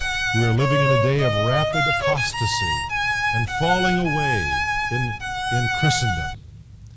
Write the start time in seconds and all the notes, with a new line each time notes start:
0.00 F#5
0.58 C#5
1.18 D#5
1.73 F5
2.01 C#5
2.17 G#5
2.32 A#5
2.89 G#5
3.47 F#5
4.04 G#5
5.19 F#5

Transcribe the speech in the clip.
We are living in a day of rapid apostasy and falling away in, in Christendom.